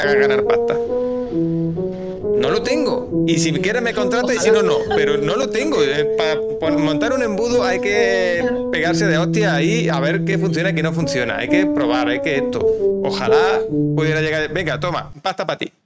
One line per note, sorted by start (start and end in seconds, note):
0.02 0.45 G#3
0.45 0.88 A#3
0.88 1.31 B3
1.31 1.75 E3
1.75 2.20 F#3
2.22 2.43 G#3
2.43 2.63 A#3
2.63 3.07 B3
3.11 3.54 E3
3.54 3.96 F#3
3.96 4.40 B3
4.42 4.86 A3
4.86 5.73 G#3
5.73 6.61 A3
6.65 7.05 D4
7.05 7.50 C#4
7.51 7.93 B3
7.93 8.37 A#3
8.38 8.83 B3
8.83 11.01 E3
11.01 11.45 C#4
11.47 12.12 D4
12.12 12.34 C#4
12.34 12.56 B3
12.59 12.78 A3
12.78 13.23 G3
13.25 13.68 A3
13.68 14.12 D3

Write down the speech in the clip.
haga ganar pasta. No lo tengo. Y si quieres me contrata y si no, no. Pero no lo tengo. Eh, para montar un embudo hay que pegarse de hostia ahí a ver qué funciona y qué no funciona. Hay que probar, hay que esto. Ojalá pudiera llegar. Venga, toma, pasta para ti.